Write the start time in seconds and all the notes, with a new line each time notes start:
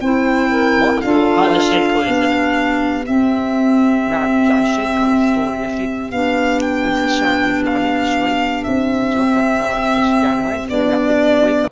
0.00 C4 E4 C5 G5
0.49 A#4
1.01 D4 F4 A4 F5
2.02 B3 D4 G4
3.06 C4 E5
6.11 B3 D4 F5
6.61 G5
7.65 F5
8.63 C4 E5
9.15 C4
10.69 B3 D4 D5